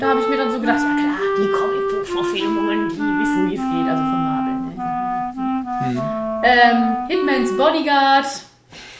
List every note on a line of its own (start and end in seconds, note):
0.00 0.59 A4
0.60 1.17 D4
1.17 2.06 G4
2.07 2.36 F4
2.36 2.95 E4
2.95 3.53 D4
3.53 4.71 C4
4.74 5.33 B3
5.33 5.62 C4
5.62 5.92 B3
5.92 6.52 A3
6.52 7.09 B3
7.09 7.69 F#4